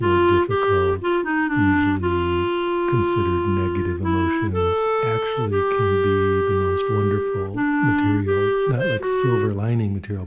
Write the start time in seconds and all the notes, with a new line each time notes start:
0.00 F4
0.47 G4
1.01 F4
1.24 D#4
1.48 D4
2.00 F4
4.00 E4
4.51 A4
5.49 G4
7.53 D4
8.23 G4
8.76 C5
9.00 F#4